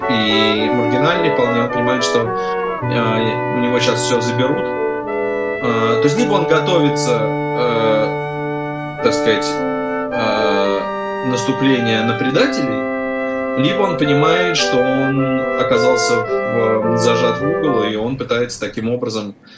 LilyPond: <<
  \new Staff \with { instrumentName = "trumpet" } { \time 4/4 \tempo 4 = 107 e''4 fis''4 e''4 d''4 | cis''4 b'2.~ | b'4 e''2 fis''4~ | fis''1~ |
fis''2 g''4 ais''4~ | ais''4 g''4 e''2~ | e''4 f''4 g''4 e''4 | f''4 e''4 d''2 | }
  \new Staff \with { instrumentName = "horn" } { \time 4/4 a'8 g'8 fis'4 b'8 cis''8 fis'8 gis'8 | ais'4 fis'2.~ | fis'4 b'4 a'2~ | a'1 |
d''1~ | d''2 c''2~ | c''2 d''4 c''4~ | c''8 b'8 c''2 b'4 | }
  \new Staff \with { instrumentName = "trombone" } { \time 4/4 fis'8 e'8 d'4. cis'8 d'8 e'8 | fis'8. e'16 d'2.~ | d'2 cis'4 d'4~ | d'1 |
a'2 d'4 g'4~ | g'1~ | g'4 a'4 g'2 | f'4 g'4 a'4 g'8 f'8 | }
  \new Staff \with { instrumentName = "tuba" } { \time 4/4 cis'4 d'4 gis8 ais8 b4 | fis4 b,2. | b8 a8 gis4 a4 d4~ | d1 |
d'4 c'4 b8 a8 g4~ | g2 c'2~ | c'8 b8 a4 b4 c'8 b8 | a4 g4 f4 g4 | }
>>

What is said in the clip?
и маргинальный вполне. Он понимает, что э, у него сейчас все заберут. Э, то есть либо он готовится, э, так сказать, э, наступления на предателей, либо он понимает, что он оказался в, зажат в угол, и он пытается таким образом